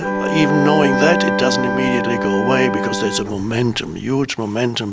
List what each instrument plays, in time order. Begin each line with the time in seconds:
0.00 double bass G3, horn D4, saxophone B4, clarinet G5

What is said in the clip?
uh, even knowing that, it doesn't immediately go away because there's a momentum, huge momentum